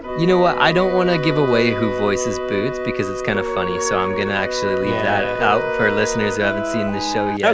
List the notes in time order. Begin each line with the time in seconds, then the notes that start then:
0.00 B3 F#4 B4 D#5
3.31 A#3 C#5
4.32 B3 B4 D#5
5.37 A#3
6.37 G#3 E4 E5
6.87 D#4 G#5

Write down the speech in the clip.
You know what? I don't want to give away who voices Boots because it's kind of funny. So I'm going to actually leave that out for listeners who haven't seen the show yet.